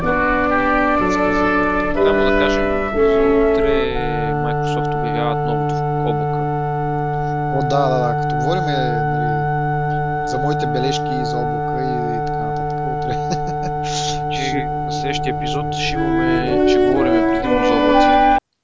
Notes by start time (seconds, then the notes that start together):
0.00 B3 D4 F#4 D5
0.49 G4
0.99 F#3 A4
1.94 G3 B4 E5
2.91 A3 C#4 A4
3.88 D3 D4 F#5
15.95 E4
16.47 D4 F#4
16.95 C#4 E4
17.42 B3 D4 B4
17.92 G5